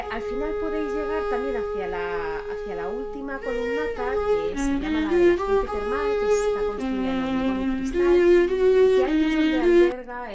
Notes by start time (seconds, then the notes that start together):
0.02 G#4
3.42 A#4
3.96 G#4
4.53 C#4
4.82 D#4
5.10 F4
5.37 G4
5.67 G#4
6.78 C4
7.93 F4
8.48 F#4
9.06 D#4
9.61 F4